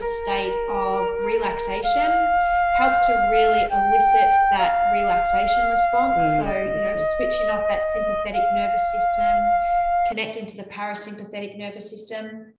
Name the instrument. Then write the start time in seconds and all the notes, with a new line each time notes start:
flute
0.00 A#4
1.83 F5
3.69 G5
4.58 F5
6.44 D#5
8.32 F5